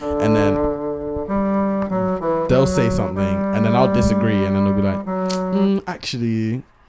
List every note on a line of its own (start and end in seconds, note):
0.00 1.26 D3
1.27 1.89 G3
1.89 2.20 F#3
2.20 2.48 E3
2.48 3.11 F#3
3.15 5.04 G3
5.05 5.68 F#3